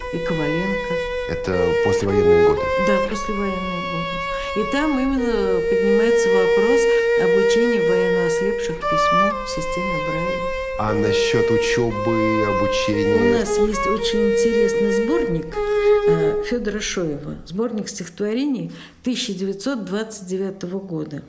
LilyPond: \new Staff \with { instrumentName = "viola" } { \time 4/4 \tempo 4 = 116 b'2. ais'4 | gis'4 c''4 cis''2~ | cis''2 ais'2~ | ais'1~ |
ais'4 d''4 c''2~ | c''4 ais'2 c''4~ | c''4 ais'4 gis'8 cis''8 ais'4~ | ais'2 gis'2 | }